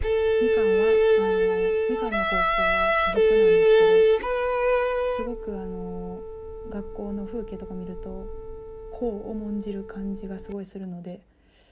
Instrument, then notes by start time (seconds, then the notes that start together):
violin
0.02 A4
2.11 E5
3.14 A4
4.22 B4
5.26 A4